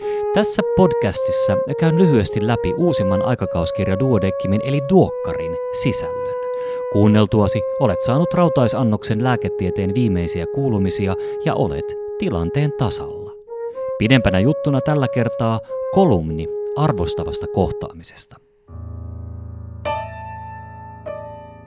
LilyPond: \new Staff \with { instrumentName = "horn" } { \time 4/4 \tempo 4 = 107 gis'4 ais'4 c''4 ais'4 | gis'8 ais'8 c''4 cis''2~ | cis''4 b'2.~ | b'4 c''2. |
gis'1~ | gis'1 | ais'8 c''8 cis''2. | c''4 gis'2. | }